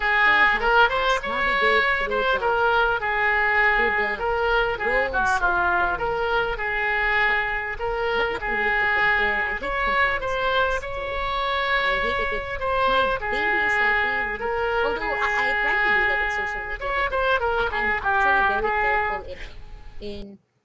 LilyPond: \new Staff \with { instrumentName = "oboe" } { \time 4/4 \tempo 4 = 100 gis'4 ais'8 c''8 cis''4. c''8 | ais'4 gis'2 ais'4 | gis'8 fis'8 f'4 ais'4 gis'4~ | gis'4 ais'4 gis'2 |
cis''4 c''4 cis''2~ | cis''4 c''4 gis'2 | ais'4 gis'2. | cis''8 c''8 ais'8 gis'8 g'4 gis'4 | }